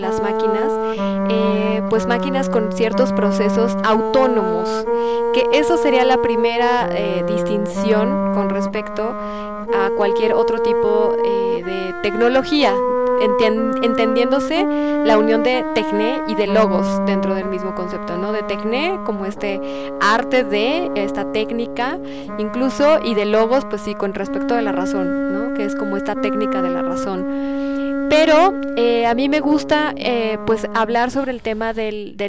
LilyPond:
\new Staff \with { instrumentName = "bassoon" } { \time 4/4 \tempo 4 = 62 a4 g4 fis4 g4 | a4 ais2 f4 | g4 gis4 ais2 | f'4 b4 c'4 d'4 |
dis'4 g4 gis2 | cis2. gis4~ | gis4 cis'2 c'4 | cis'2 cis4 gis4 | }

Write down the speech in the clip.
las máquinas, eh, pues máquinas con ciertos procesos autónomos, que eso sería la primera eh, distinción con respecto a cualquier otro tipo eh, de tecnología, entendiéndose la unión de tecné y de logos dentro del mismo concepto, ¿no? De tecné como este arte de esta técnica, incluso, y de logos, pues sí, con respecto de la razón, ¿no? Que es como esta técnica de la razón. Pero eh, a mí me gusta eh, pues hablar sobre el tema del,